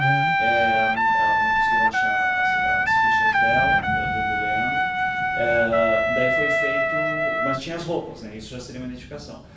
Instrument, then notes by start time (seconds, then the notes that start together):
trumpet
0.00 G5
0.96 A5
1.92 F#5
2.86 A5
3.33 G5
3.82 F#5
5.71 E5